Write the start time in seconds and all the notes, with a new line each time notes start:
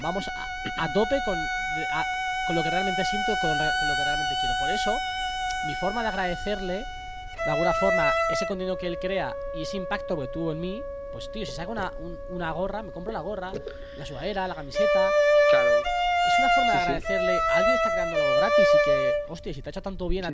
0.00 F#5
7.38 E5
8.51 C#5
14.74 D5
15.84 F5
17.04 E5
18.13 D5